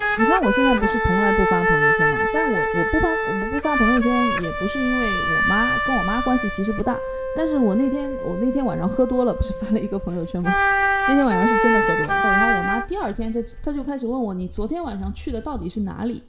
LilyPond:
\new Staff \with { instrumentName = "oboe" } { \time 4/4 \tempo 4 = 149 gis'8 a'8 b'4 a'2~ | a'1~ | a'4 d''4 cis''4 d''4~ | d''1~ |
d''4 c''2.~ | c''1~ | c''2 g'2 | a'2 g'2 | }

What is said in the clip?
你看我现在不是从来不发朋友圈嘛？但我我不发我不发朋友圈，也不是因为我妈跟我妈关系其实不大。但是我那天我那天晚上喝多了，不是发了一个朋友圈吗？那天晚上是真的喝多了。然后我妈第二天就她就开始问我，你昨天晚上去的到底是哪里？